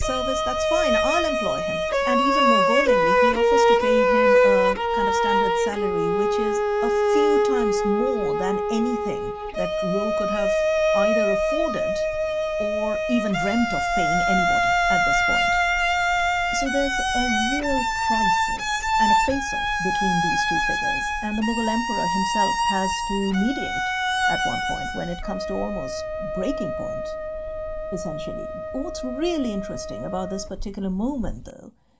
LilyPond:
\new Staff \with { instrumentName = "violin" } { \time 4/4 \tempo 4 = 63 dis''2 cis''4 b'8 ais'8 | b'4 ais'4 gis'2~ | gis'2 dis''2~ | dis''2 f''2~ |
f''4. fis''4 a''4 gis''16 a''16~ | a''16 gis''2~ gis''16 ais''4.~ | ais''8 fis''2 dis''4.~ | dis''1 | }